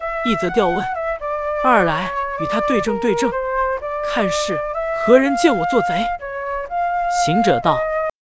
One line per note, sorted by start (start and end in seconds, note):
0.00 0.48 E5
0.48 0.95 F#5
0.95 1.18 E5
1.20 1.90 D5
1.90 2.37 C#5
2.37 2.85 D5
2.86 3.31 A#4
3.31 3.79 C5
3.81 4.73 D5
4.73 5.21 E5
5.24 6.19 F5
6.19 6.67 C#5
6.68 7.63 F5
7.63 8.10 D#5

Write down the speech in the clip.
一则调问，二来与他对证对证，看是。”何人见我做贼？行者道